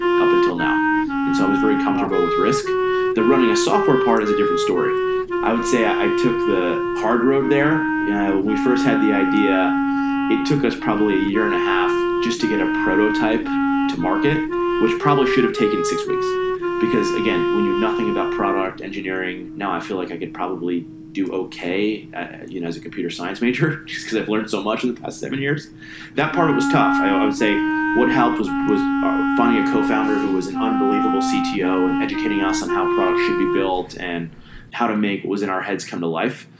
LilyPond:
\new Staff \with { instrumentName = "clarinet" } { \time 4/4 \tempo 4 = 57 f'8 dis'8 cis'4 gis'8 fis'8 f'8 g'8 | gis'8 fis'8 f'2 dis'4 | cis'2~ cis'16 dis'8 f'4 dis'16~ | dis'8. cis'8 dis'8 f'8 g'8 gis'8 fis'8 f'16~ |
f'4.~ f'16 dis'2~ dis'16~ | dis'1~ | dis'4 cis'4 dis'4 cis'4~ | cis'4 c'4 cis'8 dis'8 f'4 | }